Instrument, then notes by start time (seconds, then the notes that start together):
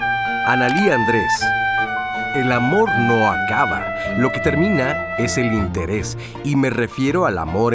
trumpet
0.00 G5
0.90 A5
1.40 G5
1.87 F#5
2.85 G5
3.31 F#5
3.79 E5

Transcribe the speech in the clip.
Analí Andrés. El amor no acaba, lo que termina es el interés, y me refiero al amor